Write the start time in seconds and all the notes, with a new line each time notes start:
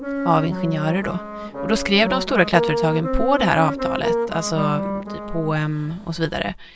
0.00 C#4
0.49 F#3
1.00 G#3
1.52 C#3
2.03 F#3
2.26 G#3
2.52 A#3
3.02 C4
3.51 C#4
3.77 C4
4.02 A#3
4.29 G#3
4.54 G3
5.04 G#3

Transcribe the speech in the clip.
av ingenjörer då. Och då skrev de stora klädföretagen på det här avtalet, alltså typ H&M och så vidare,